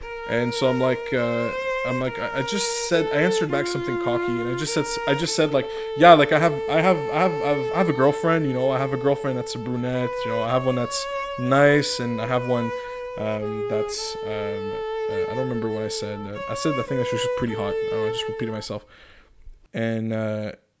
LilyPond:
\new Staff \with { instrumentName = "violin" } { \time 4/4 \tempo 4 = 103 ais'2 c''4. ais'8~ | ais'4 a'4 f'2 | ais'4 a'2.~ | a'1~ |
a'4 b'4 cis''2 | b'2. gis'4 | a'1 | cis''4 b'4 a'2 | }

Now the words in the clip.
and so I'm like, uh, I'm like, I, just said, I answered back something cocky, and I just said, I just said like, yeah, like I have, I have, I have, I have, I have a girlfriend. You know, I have a girlfriend that's a brunette. You know, I have one that's nice, and I have one um, that's, um, uh, I don't remember what I said. I said the thing that she was pretty hot. I don't know. I just repeated myself, and uh,